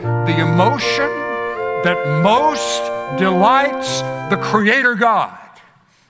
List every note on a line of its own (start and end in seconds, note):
0.00 0.79 A#2
0.00 0.79 D4
0.00 0.77 F4
0.00 0.79 A#4
0.79 1.53 A#3
0.79 3.85 F4
0.79 1.56 A#4
0.79 1.56 D5
1.53 2.30 A3
1.53 2.33 C5
1.53 2.33 F5
2.33 3.10 A#3
2.33 3.06 D5
2.33 4.61 G5
3.06 3.86 C4
3.06 4.21 C5
3.85 4.61 C3
3.85 4.61 E4
4.23 4.61 A#4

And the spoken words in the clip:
The emotion that most delights the Creator God